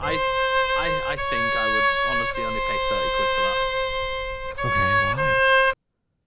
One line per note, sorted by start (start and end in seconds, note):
0.02 1.17 C5
1.17 2.34 C#5
2.34 4.54 C5
4.57 5.16 C#5
5.16 5.74 C5